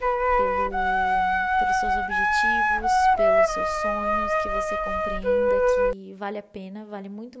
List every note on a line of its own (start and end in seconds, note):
0.00 0.70 B4
0.71 2.09 F#5
2.09 2.79 G#5
2.81 3.16 F#5
3.16 3.46 E5
3.46 5.21 D#5
5.23 5.93 B4